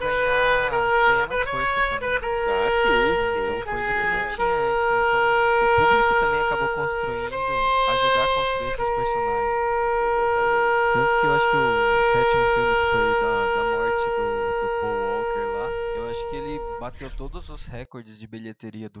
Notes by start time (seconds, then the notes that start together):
0.00 B4
0.71 A#4
1.30 B4
1.45 C#5
2.01 B4
2.21 A#4
3.66 G#4
4.38 A#4
7.30 C5
8.78 A#4